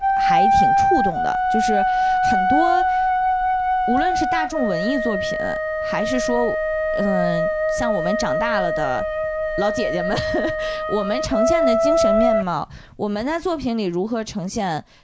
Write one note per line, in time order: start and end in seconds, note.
0.00 1.11 G5
1.11 4.49 F#5
4.49 11.28 D#5
11.29 12.42 E5